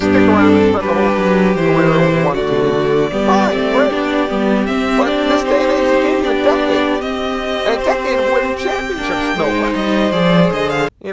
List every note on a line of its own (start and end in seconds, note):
0.00 0.78 G2
0.00 0.38 B3
0.00 0.76 D4
0.00 0.37 G4
0.38 0.76 C4
0.38 0.79 A4
0.76 1.17 G3
0.76 1.54 D4
0.76 1.55 B4
0.82 2.32 G4
1.17 1.55 F#3
1.55 2.33 E3
1.55 2.35 E4
1.55 2.33 C5
2.32 3.11 D3
2.32 3.11 A3
2.32 3.10 F#4
2.32 4.65 D5
3.11 3.50 G3
3.11 3.50 B3
3.11 9.35 G4
3.50 3.90 A3
3.50 3.89 C4
3.89 4.30 B3
3.89 4.28 D4
4.28 4.68 G3
4.28 4.66 B3
4.65 5.05 C4
4.65 6.24 C4
4.65 5.04 E5
5.05 5.44 D4
5.05 5.44 D5
5.44 6.22 D#4
5.44 6.22 C5
6.23 7.01 B3
6.23 7.00 D4
6.23 7.01 D5
7.00 8.94 C4
7.00 8.96 C4
7.00 7.78 D#5
7.78 8.56 C5
8.56 9.73 G5
8.97 9.35 A#3
8.97 9.36 D4
9.35 9.74 G#3
9.35 10.11 D#4
9.35 10.89 C5
9.75 10.11 G3
9.75 10.11 D#5
10.11 10.50 F3
10.11 10.89 G#4
10.11 10.50 D5
10.51 10.89 D3
10.51 10.69 D#5
10.69 10.89 F5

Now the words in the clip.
stick around and spend the whole career with one team, fine, great. But this day and age, it gave you a decade. And a decade of winning championships, no less. You